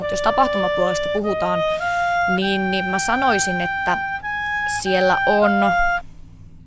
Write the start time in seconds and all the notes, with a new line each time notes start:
0.00 D5
1.22 D#5
1.79 F5
2.40 G5
4.21 G#5
4.84 G5
5.41 F5